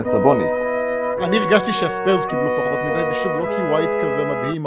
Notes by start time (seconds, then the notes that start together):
0.00 B3 D#4 B4 D#5
0.60 E4
1.17 F#3 F#4 C#5
1.74 A#4
2.27 B3 B4 D#5
2.86 A#3
3.42 G#3 G#4 E5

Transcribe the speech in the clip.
את סבוניס. אני הרגשתי שהספיירס קיבלו פחות מדי, ושוב, לא כי ווייט כזה מדהים,